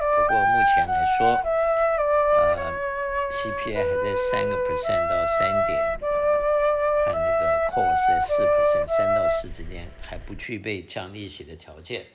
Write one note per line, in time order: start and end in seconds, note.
0.00 0.28 D5
0.28 0.85 G5
0.86 1.43 F#5
1.43 1.97 E5
1.97 2.54 D5
2.56 3.70 C#5
3.74 4.82 B4
4.82 5.97 E5
6.01 7.12 D5
7.12 7.69 E5
7.70 8.27 F#5
8.28 8.85 D5
8.87 9.44 E5